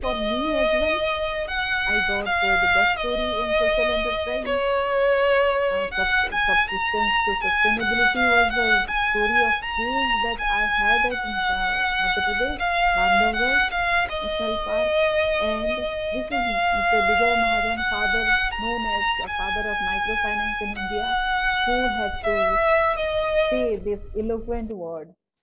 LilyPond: \new Staff \with { instrumentName = "violin" } { \time 4/4 \tempo 4 = 81 dis''2 fis''4 f''4 | dis''2 cis''2 | fis''8 gis''8 ais''4 gis''8 fis''8 f''8 fis''8 | gis''4 ais''4 gis''4 fis''4~ |
fis''4 f''4 fis''8 f''8 dis''4~ | dis''2 f''2 | fis''4 ais''4 gis''2 | fis''2 e''4 dis''4 | }